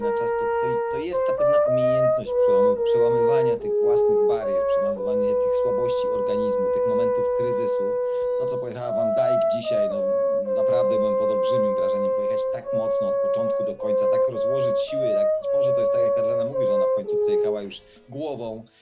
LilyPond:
\new Staff \with { instrumentName = "horn" } { \time 4/4 \tempo 4 = 109 ais'2 c''8 d''8 dis''4 | b'4 ais'4. gis'4. | cis''4 b'2.~ | b'1 |
e''4. dis''8 cis''4 c''4~ | c''2. cis''4~ | cis''4 c''4 cis''4 dis''4 | cis''2 c''4 gis'4 | }